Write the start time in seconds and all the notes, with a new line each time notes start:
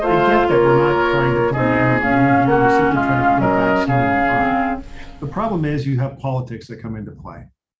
0.00 A3 F4 C5 F5
0.48 A#3 A#4 C#5
1.52 C4 D#4 G#4 D#5
2.01 C#4 F5
2.46 A#3 F#4 F#5
2.93 G#3 F4 F5
3.38 F#3 A#4 D#5
3.86 C#3 G#4 F5
4.33 C4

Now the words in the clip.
They get that we're not trying to put a man on the moon here. We're simply trying to put a vaccine in an arm. The problem is you have politics that come into play